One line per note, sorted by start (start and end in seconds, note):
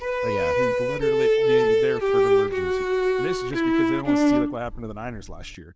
0.00 0.99 B4
0.99 1.99 A4
1.99 2.50 G4
2.51 3.52 F#4
3.53 4.04 E4
4.04 4.54 D4